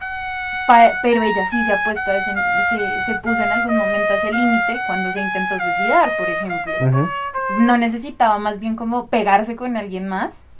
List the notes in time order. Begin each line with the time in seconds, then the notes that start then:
0.00 F#5
1.10 A#5
1.51 G#5
1.95 F#5
2.35 F5
2.77 F#5
3.25 F5
3.67 D#5
4.32 F5
4.73 F#5
5.16 G#5
5.59 F5
6.02 D#5
6.49 F5
6.66 D#5
6.92 C#5
7.34 C5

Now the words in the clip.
pero ella sí se ha puesto a ese, se, se puso en algún momento a ese límite cuando se intentó suicidar, por ejemplo. No necesitaba más bien como pegarse con alguien más,